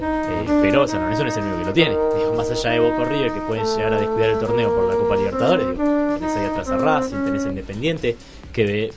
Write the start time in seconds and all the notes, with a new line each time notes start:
0.00 D#4
0.45 D4
0.87 D#4
1.76 D#3
2.66 D#4
3.55 A3
4.45 A#3
5.30 C4
5.77 D4
6.20 D#4
6.65 C4
7.10 C#4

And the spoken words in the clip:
Eh, pero San Lorenzo no es el único que lo tiene. Digo, más allá de Boca River, que pueden llegar a descuidar el torneo por la Copa Libertadores, digo, tenés ahí atrás a Racing, tenés a Independiente, que